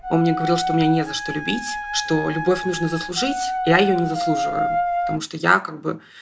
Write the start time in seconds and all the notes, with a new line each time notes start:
0.00 F#5
1.03 G#5
3.14 F#5
4.14 F5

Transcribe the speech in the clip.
Он мне говорил, что меня не за что любить, что любовь нужно заслужить, и я ее не заслуживаю потому что я как бы